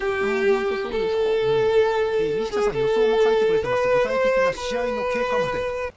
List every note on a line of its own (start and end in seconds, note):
0.00 0.90 G4
0.91 2.50 A4
2.50 2.73 G#4
2.73 3.63 A4
3.63 4.08 B4
4.08 4.53 C5
4.56 5.90 B4